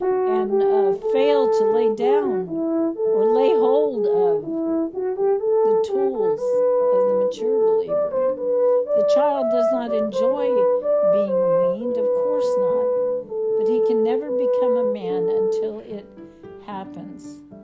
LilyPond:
\new Staff \with { instrumentName = "horn" } { \time 4/4 \tempo 4 = 122 fis'4 g'4 a'2 | gis'8 fis'8 e'4 a'2 | gis'4 e'4 fis'8 g'8 a'4 | g'8 a'8 b'2 a'4 |
d''8 c''8 b'4 d''4 e''4 | d''8 c''8 b'4 d''4 c''4 | b'2. a'4~ | a'4 b'4. a'4. | }